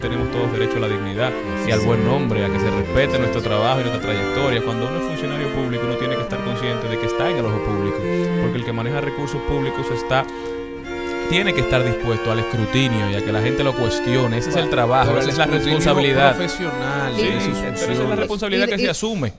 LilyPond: <<
  \new Staff \with { instrumentName = "violin" } { \time 4/4 \tempo 4 = 105 g'2 c''2 | ais'4 c''4 d''8 dis''8 f''4 | dis''2 d''4 dis''4 | d''4 c''2 ais'4~ |
ais'2. f''4~ | f''4 g''2 a''4~ | a''2 g''2 | fis''2 e''2 | }
  \new Staff \with { instrumentName = "violin" } { \time 4/4 e'8 f'8 g'4 fis'8 g'8 a'4 | g'4 f'2 g'4~ | g'4 f'2 ais'4~ | ais'2 a'4 f'4~ |
f'2. ais'4 | c''4 cis''4 c''8 ais'8 a'4 | d''8 c''8 b'2 a'4~ | a'4 b'2 a'8 g'8 | }
  \new Staff \with { instrumentName = "viola" } { \time 4/4 c'8 d'8 e'8 d'8 dis'4 d'4~ | d'4 c'4 ais8 c'8 d'4 | c'2 ais4 g'4 | f'4 g'4 f'8 dis'8 cis'4~ |
cis'2. f'4~ | f'2 dis'4 e'4 | f'4 fis'4 g'4 e'4 | d'2. cis'4 | }
  \new Staff \with { instrumentName = "cello" } { \time 4/4 c4 c'8 ais8 a8 g8 fis4 | g4 a4 ais4 b4 | c'4 a4 ais8 a8 g8 a8 | ais4 dis4 f4 ais4~ |
ais2. cis'4 | a4 ais4 c'4 cis'4 | d'4 dis'4 e'4 cis'4 | d'8 cis'8 b8 a8 g4 a4 | }
>>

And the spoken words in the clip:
tenemos todos derecho a la dignidad y al buen nombre, a que se respete nuestro trabajo y nuestra trayectoria. Cuando uno es funcionario público, uno tiene que estar consciente de que está en el ojo público, porque el que maneja recursos públicos está tiene que estar dispuesto al escrutinio y a que la gente lo cuestione. Ese es el trabajo, Pero esa el es la responsabilidad. profesional Sí, de sus pero esa es la responsabilidad Y- que y- se asume.